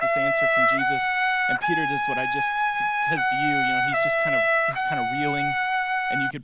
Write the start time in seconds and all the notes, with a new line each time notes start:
0.00 E5
0.78 F#5
1.61 G#5
3.17 F#5
3.93 E5
4.75 F#5